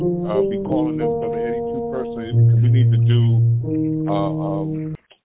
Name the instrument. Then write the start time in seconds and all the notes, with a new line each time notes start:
tuba
0.00 F3
0.32 G3
0.66 D#3
0.99 A#3
2.31 A#2
3.63 D#3